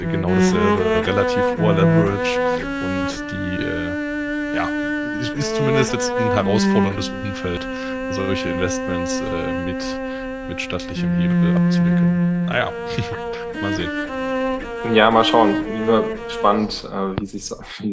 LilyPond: \new Staff \with { instrumentName = "cello" } { \time 4/4 \tempo 4 = 115 e8 fis8 gis8 a8 b4 e4 | b4 cis'4 d'2~ | d'2~ d'16 a4 b8.~ | b16 g4 c'2~ c'8.~ |
c'1~ | c'4 f2. | ais2 dis'8 d'8 c'4 | ais4 dis'4 a4 ais4 | }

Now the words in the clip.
genau dasselbe, relativ hoher Leverage und die äh, ja, ist zumindest jetzt ein herausforderndes Umfeld, solche Investments äh, mit, mit stattlichem Hebel abzuwickeln. Naja, mal sehen. Ja, mal schauen. Bin immer gespannt, äh, wie, sich, wie